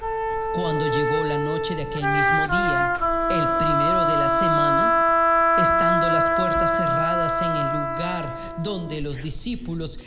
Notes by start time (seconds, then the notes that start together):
0.00 A4
2.00 G4
2.48 F4
2.99 E4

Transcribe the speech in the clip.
Cuando llegó la noche de aquel mismo día, el primero de la semana, estando las puertas cerradas en el lugar donde los discípulos